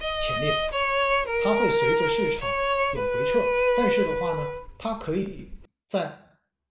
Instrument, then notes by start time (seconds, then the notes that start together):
violin
0.00 D#5
0.71 C#5
1.25 A#4
2.41 C#5
2.95 B4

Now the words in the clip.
前列，他会随着市场有回撤，但是的话呢，它可以在。”